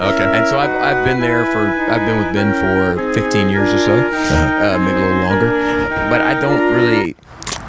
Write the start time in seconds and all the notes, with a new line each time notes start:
0.00 C#4 E4 A#4 E5
0.56 D#4 F#4 B4 F#5
1.17 E4 G#5
1.76 D#4
2.34 C#4 A#4 G5
2.94 C4 D#4 G#4 G#5
3.53 D4 F4 A#4
4.11 D#4 G5
4.69 C4 C5 G#5
5.28 A#3 D4 A#4
5.87 D#4 G5
6.44 D4 F4 A#5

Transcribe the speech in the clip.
Okay. And so I've I've been there for I've been with Ben for 15 years or so, uh, maybe a little longer, but I don't really.